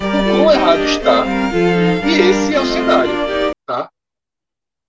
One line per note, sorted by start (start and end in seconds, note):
0.00 0.49 G3
0.00 0.23 G4
0.00 0.25 A#4
0.00 0.48 D5
0.25 0.50 F4
0.25 0.50 A4
0.49 0.74 C4
0.49 0.75 D#4
0.49 1.00 G4
0.49 1.03 D#5
0.75 1.01 A#3
0.75 1.00 D4
1.00 1.25 A3
1.00 1.51 C4
1.00 1.26 C5
1.00 2.53 F5
1.25 1.50 G3
1.25 1.53 A#4
1.51 2.00 F3
1.51 1.74 F4
1.51 2.02 A4
1.74 1.99 D#4
2.00 2.50 G3
2.00 2.52 D4
2.00 2.52 A#4
2.52 3.03 A3
2.52 3.02 C4
2.52 3.26 F4
2.52 3.04 D#5
3.04 3.53 A#3
3.04 3.29 D4
3.04 3.53 D5
3.26 3.53 D#4
3.26 3.52 G4